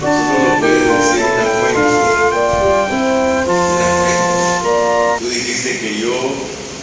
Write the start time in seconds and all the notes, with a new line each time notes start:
0.00 D4 F#4 D5 A5
0.29 C5
0.59 D#4 G4 A#4 G5
0.87 D4 F4
1.13 C#4 E4 A4 A5
1.45 G5
1.73 D4 F4 F5
2.03 A3
2.31 A#3 D5 G5
2.60 G3
2.90 C4 E4 C5
3.45 F3 F4 A5
4.61 A#3 D5 A#5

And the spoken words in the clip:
solo lo puede decir una fuente. Una fuente. Tú dijiste que yo